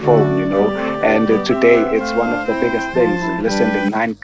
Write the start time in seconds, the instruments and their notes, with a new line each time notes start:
0.00 double bass D3, saxophone A3, viola F#4, clarinet D5
0.51 double bass G3, saxophone B3, viola G4
0.74 double bass A3, saxophone C4
0.99 double bass B3, saxophone D4
1.23 double bass G3, saxophone B3
1.47 double bass C4, saxophone C4, clarinet E5
1.74 double bass B3
1.95 double bass A3, viola C5, clarinet F5
2.22 saxophone D4
2.44 double bass C4, saxophone E4, clarinet G5
2.93 double bass F3, saxophone F4, clarinet A5
3.18 saxophone E4
3.43 double bass G3, saxophone D4, viola B4, clarinet G5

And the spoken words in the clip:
phone, you know, and uh, today it's one of the biggest things listened in nine